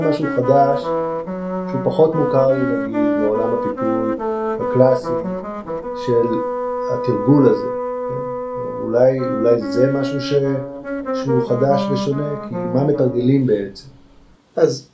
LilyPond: \new Staff \with { instrumentName = "bassoon" } { \time 4/4 \tempo 4 = 144 d'8 cis'8 b4 e4 fis4~ | fis4 b4 cis'4 d'4 | b4 c'4 a4 b4 | e8 fis8 gis8 e8 b2~ |
b1~ | b2 c'4 cis'4~ | cis'4 cis4 cis'8 c'8 ais8 gis8 | g4 gis4 f4 cis4 | }